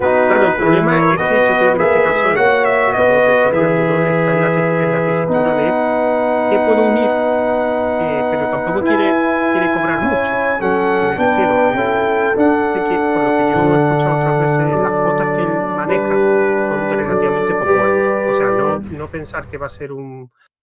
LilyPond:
<<
  \new Staff \with { instrumentName = "trumpet" } { \time 4/4 \tempo 4 = 102 b'4. cis''8 dis''4 e''4 | fis''8 e''8 dis''4 e''2~ | e''4 fis''2.~ | fis''2. gis''4~ |
gis''2 fis''4 g''4~ | g''4 fis''2.~ | fis''4 d''2 b'4~ | b'4 d''2. | }
  \new Staff \with { instrumentName = "horn" } { \time 4/4 fis'4 gis'8 ais'8 b'2 | cis''4 b'2.~ | b'1~ | b'1~ |
b'4 cis''4 a'4 b'4 | a'1~ | a'2. g'4~ | g'4 a'4 b'2 | }
  \new Staff \with { instrumentName = "trombone" } { \time 4/4 dis'4 e'4 fis'4 gis'4 | fis'2 gis'2~ | gis'4 dis'2.~ | dis'2. e'4~ |
e'2 cis'4 d'4 | e'4 d'2.~ | d'1~ | d'2 g'2 | }
  \new Staff \with { instrumentName = "tuba" } { \time 4/4 b4 e4 b4 ais8 gis8 | ais4 b4 e2~ | e4 b2.~ | b2. e'4~ |
e'4 cis'4 fis4 b4 | cis'4 d'2 d4~ | d4 fis2 g4~ | g4 fis4 g2 | }
>>